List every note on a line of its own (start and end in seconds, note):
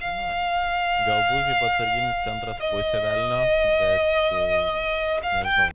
0.00 2.60 F5
2.60 5.21 D#5
5.22 5.44 F5
5.44 5.70 G5